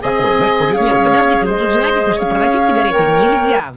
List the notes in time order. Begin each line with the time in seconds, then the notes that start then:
0.00 C4 G#4 D#5 G#5
0.73 C#4 C#5 F5
1.45 G#3 C5 D#5
2.15 C#4 C#5 F5
2.89 A#3 A#4 G5